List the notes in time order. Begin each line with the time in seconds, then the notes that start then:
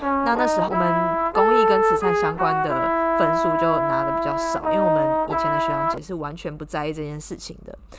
0.00 C#4
0.37 D#4
0.71 E4
1.34 A4
2.00 G#4
2.38 F#4
2.69 E4
4.62 D#4
5.31 E4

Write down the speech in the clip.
那那时候我们公益跟慈善相关的分数就拿的比较少，因为我们以前的学长姐是完全不在意这件事情的，